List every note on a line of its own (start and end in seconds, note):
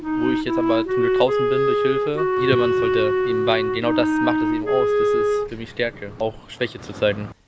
0.00 0.42 D#4
0.45 0.85 E4
0.85 1.24 F#4
1.24 2.09 G#4
2.14 3.81 F#4
3.81 4.62 D#4
4.62 5.47 G#4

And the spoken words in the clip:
wo ich jetzt aber zum Glück draußen bin durch Hilfe. Jedermann sollte eben weinen. Genau das macht es eben aus. Das ist für mich Stärke, auch Schwäche zu zeigen.